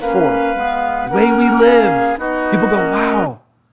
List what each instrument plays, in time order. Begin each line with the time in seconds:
0.00 bassoon A#3, clarinet C#4, oboe B4, flute F5
0.54 bassoon G#3, clarinet B3
1.06 bassoon A#3, clarinet C#4, oboe A#4, flute F#5
1.63 oboe G#4, flute F5
2.17 bassoon B3, clarinet D#4, oboe F#4, flute D#5
2.74 bassoon A#3, clarinet C#4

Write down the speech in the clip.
for. The way we live, people go, wow.